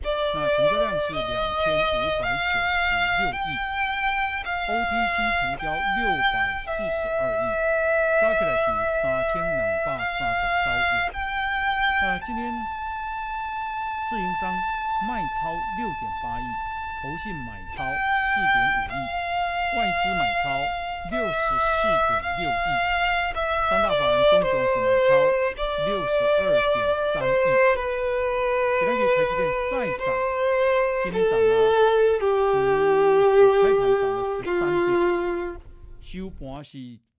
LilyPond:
\new Staff \with { instrumentName = "violin" } { \time 4/4 \tempo 4 = 54 d''4 dis''4 f''4 g''4 | f''4 g''4 e''2~ | e''4 f''4 g''4 a''4~ | a''1 |
g''4 f''2 e''4 | f''4 e''8 d''8 c''4 d''4~ | d''8 c''8 b'2 c''4 | a'4 g'2 f'4 | }